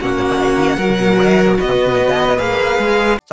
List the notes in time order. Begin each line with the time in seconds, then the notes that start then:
0.00 A#3 C#4 F#4 F#5
0.77 F#3 F#4 A#4
1.58 B3 B4 D#5
2.37 A#3 G#4 F5
2.79 G#3